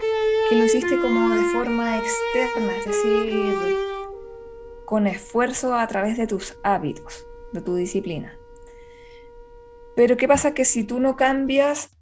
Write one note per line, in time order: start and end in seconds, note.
0.00 0.81 A4
0.81 1.64 F4
1.65 2.86 A#4
2.86 3.27 G#4
3.30 4.12 G4
4.12 11.51 A#4